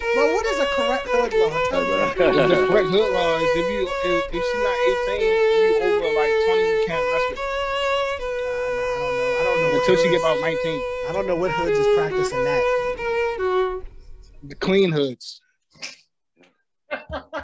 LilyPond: \new Staff \with { instrumentName = "violin" } { \time 4/4 \tempo 4 = 139 ais'4 cis''4. b'8 a'8 b'8 | cis''4 fis'2 b'4~ | b'4 cis''4 b'2 | a'4. gis'8 a'2 |
b'4 cis''2 b'4~ | b'1~ | b'2~ b'8 ais'8 gis'4 | fis'8 b'4. ais'4 fis'4 | }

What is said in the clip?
Well, what is a correct hood law? Tell me that. If the correct hood law is if you if, if she's not 18 you over like 20, you can't mess with her Nah, nah, I don't know. I don't know. what until she get about 19. I don't know what hoods is practicing that. The clean hoods.